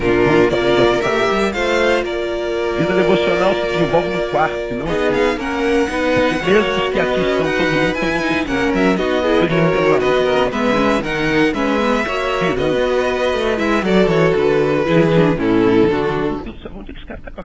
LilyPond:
<<
  \new Staff \with { instrumentName = "violin" } { \time 4/4 \tempo 4 = 117 ais'4 d''4 e''4 f''4 | d''1~ | d''4. dis''8 f''8 fis''4.~ | fis''4. dis''4 fis''4 gis''8~ |
gis''8 fis''8 e''8 dis''4 cis''4 dis''8~ | dis''8 e''4 fis''4 e''4.~ | e''8 dis''2 e''8 d''8 cis''8 | b'2 a'2 | }
  \new Staff \with { instrumentName = "violin" } { \time 4/4 f'4 ais'2 c''4 | ais'1~ | ais'4. gis'4 ais'4 b'8~ | b'8 cis''4 b'2~ b'8~ |
b'8 ais'4 fis'8 gis'8 ais'4 b'8 | ais'8 b'4 ais'4 b'4 cis''8~ | cis''8 b'2~ b'8 a'4~ | a'4 gis'4 e'4 fis'4 | }
  \new Staff \with { instrumentName = "viola" } { \time 4/4 d'4 f'4 g'4 f'4~ | f'1~ | f'4. dis'4 cis'4 dis'8~ | dis'8 fis'2. e'8 |
dis'8 cis'4 dis'8 e'8 fis'4.~ | fis'8 b8 cis'8 dis'4 cis'8 b8 fis'8~ | fis'2~ fis'8 e'8 fis'4~ | fis'4 e'8 d'8 cis'4 d'4 | }
  \new Staff \with { instrumentName = "cello" } { \time 4/4 ais,4 ais4 a8 g8 a4 | ais1~ | ais4. b4 ais4 b8~ | b8 ais4 b8 cis'8 dis'4 e'8~ |
e'8 ais8 fis8 b4 e8 dis8 b8~ | b8 gis4 dis4 gis4 ais8~ | ais8 b4. a8 gis8 fis8 e8 | d4 e4 a,4 d4 | }
>>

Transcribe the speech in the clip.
do culto, além do ajuntamento. Vida devocional se desenvolve no quarto e não aqui. Porque mesmo os que aqui estão todo domingo estão enlouquecendo. Eu vejo gente ficando maluca aqui na nossa igreja todo dia, mano. Pirando. Gente, gente que, meu Deus do céu, onde é que esse cara está com a